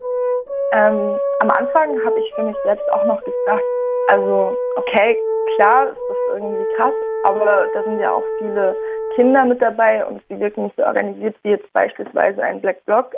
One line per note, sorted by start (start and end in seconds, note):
0.00 0.45 B4
0.46 1.83 C#5
1.85 2.31 A4
2.31 2.52 D5
2.52 2.75 C#5
2.76 3.21 D5
3.21 5.02 B4
5.02 5.93 A4
5.95 6.40 B4
6.40 9.58 A4